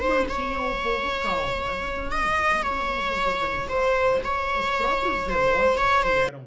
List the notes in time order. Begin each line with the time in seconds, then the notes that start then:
0.00 C5
0.28 C#5
2.11 D#5
2.62 C#5
3.68 C5
4.23 C#5
5.29 C5
5.77 C#5
6.03 C5